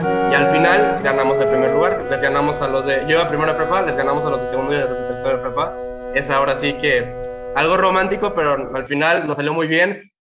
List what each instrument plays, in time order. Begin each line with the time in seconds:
0.00 double bass F#3, horn C#4, clarinet A#4, flute F#5
0.97 double bass G#3, clarinet B4, flute E5
1.05 horn G#4
1.49 double bass A#3
1.97 double bass B3, horn F#4, flute D#5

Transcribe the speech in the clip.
Y al final ganamos el primer lugar, les ganamos a los de, yo iba primero de prepa, les ganamos a los de segundo y a los de tercero de prepa. Es ahora sí que algo romántico, pero al final nos salió muy bien.